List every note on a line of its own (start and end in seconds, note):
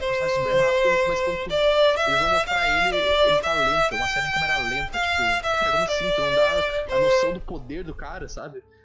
0.00 1.48 C5
1.50 1.96 D5
1.96 2.46 E5
2.46 2.92 F5
2.92 3.41 D5
3.43 3.91 E5
3.91 4.89 G5
4.93 5.42 F5
5.43 5.87 E5
5.87 6.86 D5
6.89 7.38 C5